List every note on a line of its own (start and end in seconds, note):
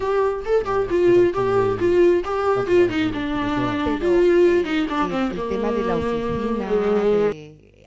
0.00 0.44 G4
0.45 0.65 A4
0.65 0.87 G4
0.90 1.33 F4
1.33 1.78 G4
1.79 2.23 F4
2.24 2.66 G4
2.66 2.89 F4
2.89 3.11 D#4
3.13 4.00 D4
4.00 4.64 F4
4.64 4.86 D#4
4.89 5.09 D4
5.09 5.32 C4
5.37 6.66 A#3
6.66 7.32 G#3